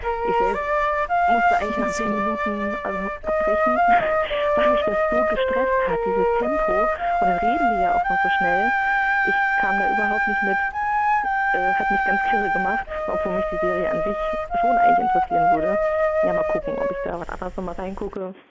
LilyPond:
\new Staff \with { instrumentName = "flute" } { \time 4/4 \tempo 4 = 112 ais'4 d''4 f''4 d''4~ | d''2 dis''4 f''8 dis''8 | d''4 dis''4 c''4 ais'4 | dis''4 f''2 g''4~ |
g''1 | gis''4 g''2. | dis''2. f''4 | fis''8 f''8 dis''2 cis''4 | }